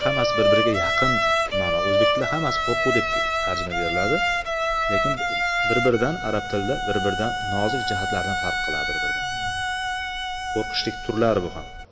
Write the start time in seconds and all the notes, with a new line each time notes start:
0.00 D5
0.73 E5
1.51 D5
2.21 E5
3.70 F5
4.45 E5
5.16 F5
5.93 F#5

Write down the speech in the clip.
hammasi bir biriga yaqin ma'no. O'zbek tilida hammasi qo'rquv deb tarjima beriladi. Lekin bir biridan arab tilida bir biridan nozik jihatlardan farq qiladi bir biridan qo'rqishlik turlari bu ham.